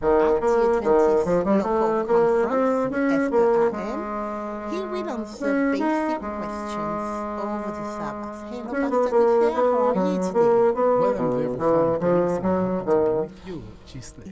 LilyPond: \new Staff \with { instrumentName = "bassoon" } { \time 4/4 \tempo 4 = 145 dis4 ais4 dis4 f8 g8 | a4 ais4 c'4 cis'4 | ais4 gis2.~ | gis4 cis'4 dis'4 gis4~ |
gis1~ | gis4 cis'8 b8 ais4 b4 | fis4 ais4 b4 b,4 | e4 f4 fis4 dis4 | }